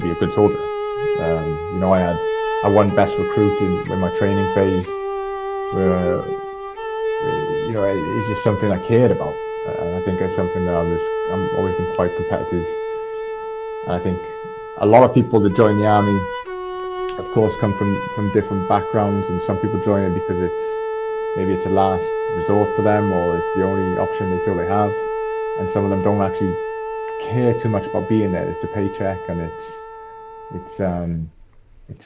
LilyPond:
\new Staff \with { instrumentName = "violin" } { \time 4/4 \tempo 4 = 62 gis'2 a'4 gis'4 | a'4 g'2 a'4 | b'4 a'2.~ | a'1 |
b'4 fis'4 b'4 a'4~ | a'1~ | a'1~ | a'1 | }